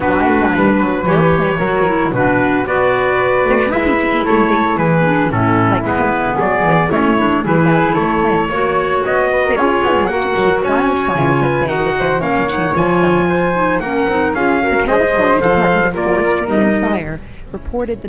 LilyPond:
<<
  \new Staff \with { instrumentName = "trumpet" } { \time 4/4 \tempo 4 = 113 b'2 cis''2 | b'4 d''2 e''4 | cis''4 b'4 a'4 b'4 | d''4 cis''4 b'4 cis''4~ |
cis''4 dis''4 cis''4 fis''4 | gis''2 fis''4 f''8 fis''8 | gis''2 fis''4 f''4 | dis''4 f''4 d''4 dis''4 | }
  \new Staff \with { instrumentName = "flute" } { \time 4/4 fis'4 b'2 ais'4 | fis'4 b'2. | a'4 gis'4 e'2 | gis'4 e'4 gis'4 a'4 |
cis''4. b'16 ais'16 gis'4 ais'4 | cis''4. b'8 ais'8 c''8 cis''4~ | cis''4 c''4 ais'4 gis'8 ais'8 | c''2 ais'2 | }
  \new Staff \with { instrumentName = "clarinet" } { \time 4/4 d'2 g'4 fis'8 e'8 | d'4 fis'2 e'4~ | e'4. d'8 cis'4 b4~ | b4 cis'8 d'8 e'2 |
fis'2 f'4 fis'4~ | fis'4 f'4 fis'4 cis'8 dis'8 | f'4. dis'8 cis'8 dis'8 f'8 fis'8 | gis'4 a'4 f'4 dis'4 | }
  \new Staff \with { instrumentName = "double bass" } { \time 4/4 b8 a8 g8 fis8 e4 fis4 | b,4 b4. a8 gis4 | a4 e4 a,4 gis4 | fis8 e8 a4 e4 a4 |
ais4 b4 cis'8 b8 ais8 fis8 | cis'4 cis4 dis'4 ais4 | f2 ais8 c'8 cis'4 | gis8 fis8 f4 ais4 g4 | }
>>